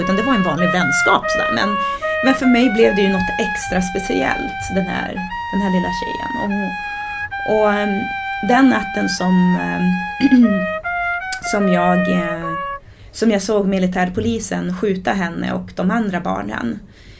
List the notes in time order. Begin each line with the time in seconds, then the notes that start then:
0.00 C#5
0.57 D#5
0.79 F5
1.21 D#5
1.59 C#5
2.01 D#5
2.41 F5
2.61 F#5
2.81 G#5
3.61 G5
5.15 G#5
5.30 A#5
6.49 G#5
7.30 G5
9.18 A#5
9.58 G#5
10.42 D#5
10.83 F5
11.20 F#5
11.43 F5
11.59 D#5
12.41 C#5